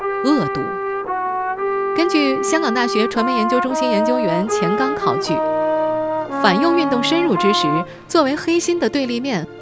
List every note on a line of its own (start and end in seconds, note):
0.00 1.04 G4
1.06 1.57 F#4
1.57 3.14 G4
3.15 3.68 F4
3.68 4.46 D#4
4.48 4.99 G#4
4.99 5.25 G4
5.26 6.28 D#4
6.28 7.33 C#4
7.34 7.86 F4